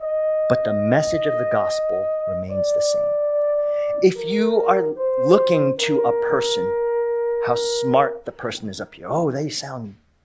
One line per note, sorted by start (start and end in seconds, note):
0.00 2.47 D#5
2.48 4.12 D5
4.15 4.95 A#4
4.95 5.78 C5
5.78 8.24 A#4